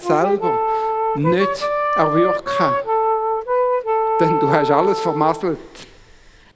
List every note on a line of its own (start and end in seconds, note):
0.00 0.18 F4
0.18 0.37 G4
0.37 1.19 A4
1.22 1.37 B4
1.37 1.57 C#5
1.59 2.41 D5
2.43 2.83 C#5
2.83 3.44 A4
3.45 3.83 B4
3.83 5.46 A4